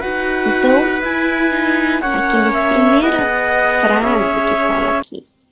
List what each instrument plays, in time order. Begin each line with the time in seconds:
0.00 cello D#4, viola F#4, trumpet B4, clarinet F#5
1.01 cello E4, viola E4, clarinet G#5
1.51 viola D#4
2.00 cello A#3, viola C#4, trumpet C#5, clarinet F#5
2.52 clarinet E5
3.01 cello B3, viola G#4, trumpet D#5, clarinet F#5
4.01 cello C#4, trumpet C#5, clarinet E5